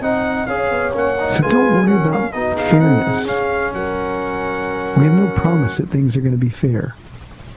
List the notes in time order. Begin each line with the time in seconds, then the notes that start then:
0.00 C4 D#4 D#5 F#5
0.46 C#4 G#4 C#5 F5
0.70 B3
0.92 A#3 C#4 F#5
1.19 D#4
1.39 G#3 F4 B4 G#5
1.85 F#3 C#4 A#4 F#5
2.12 F5
2.32 B3 D#4 F#4 D#5
2.54 G#4 F5
2.79 C4 A4 F#5
3.05 G#4
3.23 C#4 F5
3.73 F#3 A#4 F#5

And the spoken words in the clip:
So don't worry about fairness. We have no promise that things are going to be fair.